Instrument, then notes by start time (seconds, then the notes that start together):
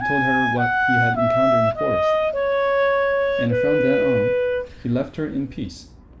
clarinet
0.00 G#5
0.57 F#5
1.15 E5
1.74 D#5
2.33 C#5
3.49 B4